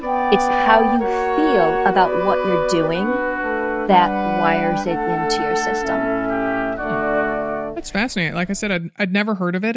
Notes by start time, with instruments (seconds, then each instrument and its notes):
0.00 bassoon B3, clarinet B3, oboe D5, flute G5
0.97 bassoon A#3, clarinet F#4, oboe C#5, flute F#5
1.93 bassoon B3, oboe B4, flute D5
2.93 clarinet D4, oboe F#4, flute B4
3.42 bassoon A3
3.88 bassoon G3, oboe B4, flute F#5
4.60 flute G5
4.84 bassoon A3, oboe A4, flute F#5
5.81 bassoon A2, clarinet C#4, flute E5
6.28 oboe G4
6.76 bassoon D3, clarinet A3, oboe F#4, flute D5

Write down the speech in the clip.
It's how you feel about what you're doing that wires it into your system. Hmm. That's fascinating. Like I said, I'd, I'd never heard of it.